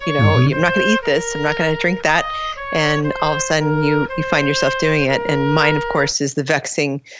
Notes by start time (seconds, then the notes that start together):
0.00 C#5
0.51 C5
1.02 A#4
2.05 D#5
2.56 C#5
3.03 C5
3.59 A#4
4.08 C5
5.08 A#4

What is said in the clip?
You know, mm-hmm. I'm not going to eat this. I'm not going to drink that and all of a sudden you you find yourself doing it. And mine of course is the vexing